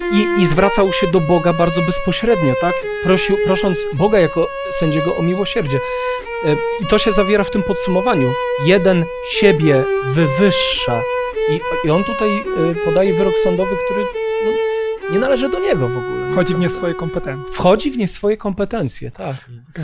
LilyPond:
\new Staff \with { instrumentName = "violin" } { \time 4/4 \tempo 4 = 106 f'4 ais'8 c''8 cis''2 | c''4 gis'2 cis''4~ | cis''2 b'4 ais'4 | cis''4 b'2.~ |
b'8 a'8 g'4 c''4 b'4 | a'8 b'8 cis''4 fis'8 gis'8 a'4 | b'4 a'4. g'8 fis'4~ | fis'1 | }